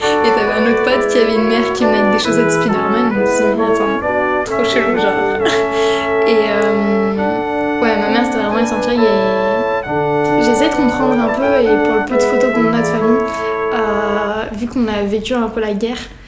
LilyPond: <<
  \new Staff \with { instrumentName = "trumpet" } { \time 4/4 \tempo 4 = 134 d''2. cis''4 | d''4 b'4 a'4 b'4 | cis''4 d''4 e''4 fis''4 | e''1 |
fis''2. gis''4 | a''2 fis''2~ | fis''8. g''8 a''16 g''8 fis''4 e''4~ | e''8 d''8 cis''2. | }
  \new Staff \with { instrumentName = "horn" } { \time 4/4 a'4 b'2 fis'4~ | fis'4 gis'4 fis'4 e'4~ | e'4 fis'4 a'2~ | a'1~ |
a'2. b'4 | cis''2 a'2 | b'8 cis''8 d''8 a'4. b'4 | a'8 gis'8 a'2. | }
  \new Staff \with { instrumentName = "trombone" } { \time 4/4 fis'2 e'2 | d'4 e'4 cis'4 b4 | a8 cis'8 d'4 cis'4 d'4 | cis'1 |
d'1 | e'2 d'2~ | d'4 e'4 d'4 b4 | e'1 | }
  \new Staff \with { instrumentName = "tuba" } { \time 4/4 d'8 cis'8 b8 a8 gis4 ais4 | b4 e4 fis4 gis4 | a4 b4 a8 g8 fis8 g8 | a1 |
d'2 c'4 b4 | a2 d4 d'8 cis'8 | b8 a8 b8 cis'8 d'4 gis4 | e4 a2. | }
>>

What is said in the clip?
Et t'avais un autre pote qui avait une mère qui venait avec des chaussettes Spider-Man. On me dit Mais attends, trop chelou, genre. Et euh, ouais, ma mère, c'était vraiment les Santiago. Et j'essaie de comprendre un peu. Et pour le peu de photos qu'on a de famille, euh, vu qu'on a vécu un peu la guerre